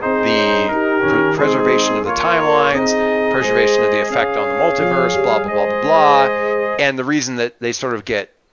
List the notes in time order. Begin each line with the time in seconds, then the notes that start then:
0.00 C4 D#4 G#4 C5
0.33 C#4
0.66 D#4 G4 A#4
1.01 D#3 C#4
1.37 G#3 C4 D#4 G#4
2.03 A#3 F4 A#4 C#5
2.72 C4 D#4 G#4 D#5
3.39 G#3 G#4 C5
4.09 C#4 C#5 F5
4.78 F3
5.13 G3
5.42 G#3 D#5
5.49 C5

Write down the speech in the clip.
the pr- preservation of the timelines, preservation of the effect on the multiverse, blah blah blah blah blah. And the reason that they sort of get